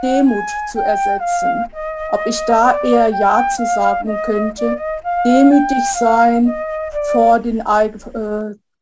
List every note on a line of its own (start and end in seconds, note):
0.00 0.24 F#5
0.25 0.73 G#5
0.75 1.19 G5
1.19 1.67 F5
1.72 2.61 D#5
2.61 3.09 D5
3.11 3.57 G5
3.57 4.05 F5
4.05 4.53 D#5
4.57 4.76 D5
4.76 5.00 D#5
5.03 5.50 F5
5.50 5.94 G5
5.94 6.42 F5
6.45 6.92 D#5
6.92 7.39 D5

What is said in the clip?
Demut zu ersetzen. Ob ich da eher Ja zu sagen könnte, demütig sein, vor den eigenen